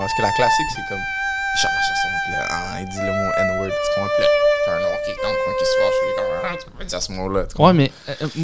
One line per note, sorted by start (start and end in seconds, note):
0.00 0.74 A5
0.74 2.96 G5
2.96 3.68 E5
3.68 5.16 D5
5.16 6.65 C5